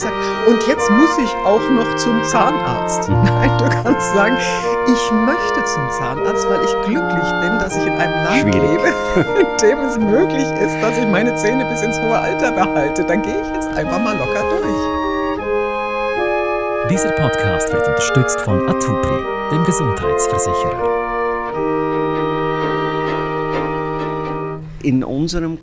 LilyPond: <<
  \new Staff \with { instrumentName = "oboe" } { \time 4/4 \tempo 4 = 78 dis''4 d''8 c''2~ c''8 | ais'4 c''4 d''2 | dis''4 f''4 g''4 f''4~ | f''4 g''2.~ |
g''2 gis''4 ais''4 | gis''2 g''4 f''4 | dis''2. d''4 | dis''1 | }
  \new Staff \with { instrumentName = "saxophone" } { \time 4/4 ais'2. a'4 | f'4 a'4 ais'2~ | ais'4 gis'4 g'4 c''4 | ais'1~ |
ais'2 dis''8 c''8 cis''4 | c''4 d''4 dis''4 d''4 | c''4 ais'4 c''4 ais'4~ | ais'1 | }
  \new Staff \with { instrumentName = "trombone" } { \time 4/4 g'4 f'4 g'4 f'8 dis'8 | d'4 f'2. | ais4 d'4 dis'2 | d'4 dis'2.~ |
dis'2~ dis'8 gis'4 g'8 | gis'2 ais'4. gis'8 | g'2 f'2 | g'1 | }
  \new Staff \with { instrumentName = "tuba" } { \time 4/4 g8 a8 ais4 dis4 f4 | ais,4 f4 ais4 gis4 | g4 f4 dis4 gis4 | ais4 dis2. |
dis'2 c'8 gis8 dis'4 | gis4 f'4 dis'4 ais4 | c'4 g4 a4 ais4 | dis1 | }
>>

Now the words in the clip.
sagt, und jetzt muss ich auch noch zum Zahnarzt. Hm. Nein, du kannst sagen, ich möchte zum Zahnarzt, weil ich glücklich bin, dass ich in einem Land Schwierig. lebe, in dem es möglich ist, dass ich meine Zähne bis ins hohe Alter behalte. Dann gehe ich jetzt einfach mal locker durch. Dieser Podcast wird unterstützt von Atupri, dem Gesundheitsversicherer. In unserem